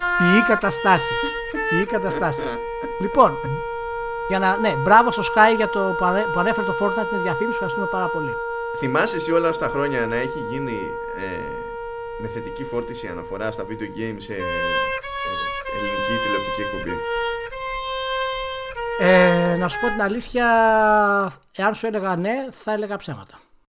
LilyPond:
\new Staff \with { instrumentName = "oboe" } { \time 4/4 \tempo 4 = 96 f'4 ais'4. a'8 ais'4~ | ais'1~ | ais'1~ | ais'1~ |
ais'1~ | ais'2. c''4 | cis''4 c''2 ais'4 | c''2 ais'4. gis'8 | }